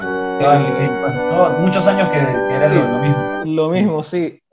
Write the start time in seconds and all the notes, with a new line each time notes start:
0.00 F#3 C#4 A#4 F#5
1.12 B3 D4 B4
2.31 G3 G5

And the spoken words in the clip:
Eh, muchos años que, que era lo, mismo. Lo mismo, sí.